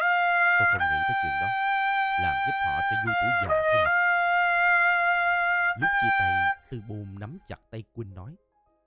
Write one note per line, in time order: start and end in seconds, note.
0.00 0.77 F5
0.79 3.06 G5
3.06 3.45 F5
3.48 3.85 D#5
3.85 5.77 F5
5.80 6.57 G5